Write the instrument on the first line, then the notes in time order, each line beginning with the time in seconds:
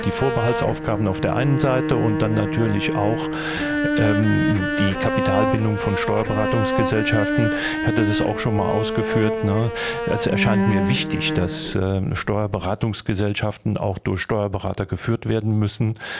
cello
0.00 A#3
0.70 D#3
3.58 D4
4.23 D#4
4.58 D4
4.93 C4
5.58 A#3
6.26 C4
6.93 D4
7.60 D#4
8.28 A3
9.63 A#3
10.28 G3
10.97 D#3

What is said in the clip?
Die Vorbehaltsaufgaben auf der einen Seite und dann natürlich auch ähm, die Kapitalbindung von Steuerberatungsgesellschaften. Ich hatte das auch schon mal ausgeführt. Ne? Es erscheint mir wichtig, dass äh, Steuerberatungsgesellschaften auch durch Steuerberater geführt werden müssen,